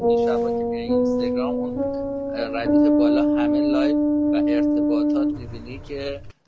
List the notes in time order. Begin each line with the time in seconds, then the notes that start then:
0.00 A#3
0.87 B3
1.76 C#4
2.65 D4